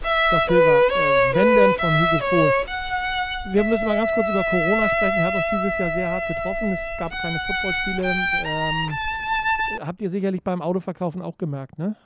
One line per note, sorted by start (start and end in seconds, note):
0.04 0.47 E5
0.47 0.89 B4
0.89 1.33 C#5
1.33 1.77 B4
1.78 2.20 E5
2.20 2.64 C#5
2.67 3.56 F#5
3.56 7.10 E5
7.10 7.99 F#5
8.02 8.44 G5
8.44 8.88 A#5
8.90 9.78 A5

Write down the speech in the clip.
Das Silber äh, Wenden von Hugo Vohl wir müssen mal ganz kurz über Corona sprechen. Hat uns dieses Jahr sehr hart getroffen. Es gab keine Footballspiele. Ähm, habt ihr sicherlich beim Autoverkaufen auch gemerkt, ne?